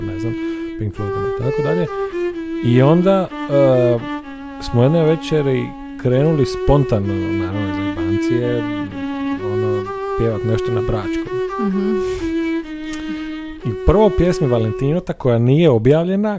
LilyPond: \new Staff \with { instrumentName = "viola" } { \time 4/4 \tempo 4 = 128 e'2 g'4 a'4 | g'8 f'8 e'2 d'8 e'8 | f'8 d'8 cis'2.~ | cis'4 fis'2 e'4 |
d'4 e'4 d'4 cis'4 | fis'4 g'4 fis'4. e'8 | fis'8 g'8 fis'4 e'4 dis'4~ | dis'4 fis'2. | }